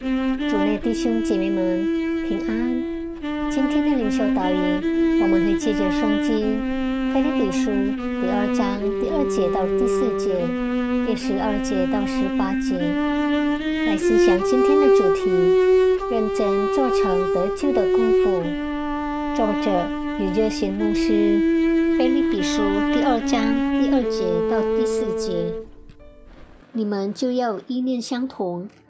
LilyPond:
\new Staff \with { instrumentName = "viola" } { \time 4/4 \tempo 4 = 75 c'8 d'8 e'2. | d'4 c'8 d'8 e'4 d'4 | c'2 b4 g4~ | g4 b4 c'2 |
d'4 dis'8 f'8 g'4 fis'4 | g'2 fis'4 d'4~ | d'2 e'2 | d'4 cis'4 a2 | }